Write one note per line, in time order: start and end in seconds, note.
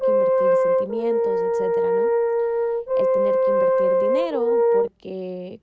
0.00 0.86 C5
0.89 2.86 A#4
2.86 4.29 C5
4.30 4.88 A#4